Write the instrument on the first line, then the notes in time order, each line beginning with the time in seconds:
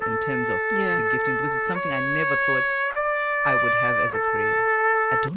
trumpet
0.00 A4
1.74 C#5
2.95 D5
4.13 A4